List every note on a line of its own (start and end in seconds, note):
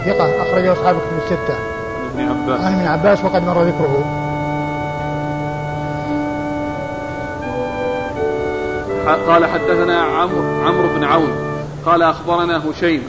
0.00 0.72 G#3
0.00 0.71 B3
0.00 0.73 B4
0.00 0.71 E5
0.71 2.13 A3
0.71 2.12 E4
0.71 7.43 A4
0.71 2.13 C#5
2.15 3.55 D4
2.15 9.55 D4
2.15 7.41 F#5
3.55 6.02 D3
6.05 6.71 D4
6.71 7.42 C#4
7.41 8.14 B3
7.41 8.14 B4
7.41 8.12 G5
8.14 8.84 A3
8.14 8.85 F#4
8.14 8.86 F#5
8.84 9.55 G3
8.84 9.53 B4
8.84 10.28 E5
9.53 10.27 A3
9.53 10.25 C#4
9.53 9.88 A4
9.89 10.24 G4
10.24 11.69 D3
10.24 11.70 A3
10.24 11.65 F#4
10.24 11.69 D5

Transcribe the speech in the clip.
ثقة أخرجه أصحاب الكتب الستة. عن ابن عباس. عن ابن عباس وقد مر ذكره. قال حدثنا عمرو عمرو بن عون. قال أخبرنا هشيم